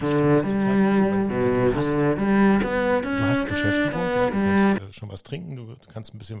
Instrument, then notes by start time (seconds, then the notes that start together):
cello
0.00 D3
0.43 G3
1.29 B2
1.74 D3
2.17 G3
2.63 B3
3.03 C#4
3.49 D4
3.92 B3
4.32 G3